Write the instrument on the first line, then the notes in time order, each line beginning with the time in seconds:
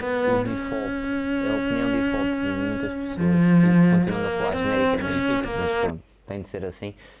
cello
0.00 B3
0.45 C#4
3.17 F3
4.10 A#3
4.52 C4
5.01 C#4
5.44 A#3